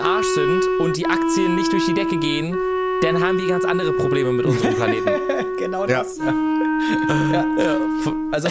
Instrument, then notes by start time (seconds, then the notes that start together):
clarinet
0.00 F#4
1.00 E4
2.48 F#4
6.16 D#4